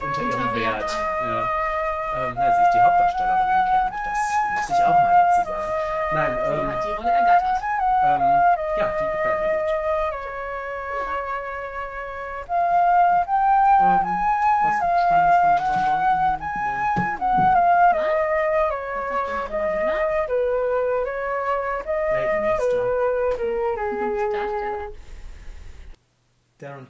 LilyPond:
\new Staff \with { instrumentName = "flute" } { \time 4/4 \tempo 4 = 77 cis''4 dis''2 f''4 | fis''4 gis''4 f''4 dis''4~ | dis''4 f''8 fis''16 gis''16 fis''8 f''8 dis''4~ | dis''4 cis''2. |
f''4 g''4 gis''4 f''4 | fis''4 gis''4 fis''8 f''8 dis''4 | cis''4 dis''4 b'4 cis''4 | dis''4 b'4 ais'8 gis'4. | }